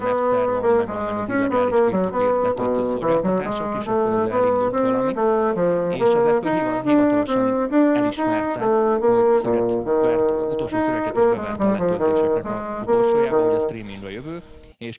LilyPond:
\new Staff \with { instrumentName = "bassoon" } { \time 4/4 \tempo 4 = 140 b4. ais8 gis4 cis'8 b8 | ais8 fis8 b4 b,4 e8 fis8 | gis4 a4 b4 c'4 | a4 f4 ais4 dis'4 |
d'4 c'4 d'4 dis'4 | a4 ais4 ais,4 dis4~ | dis4 dis'4 ais8 gis8 g8 f8 | dis4 gis4 ais4 dis4 | }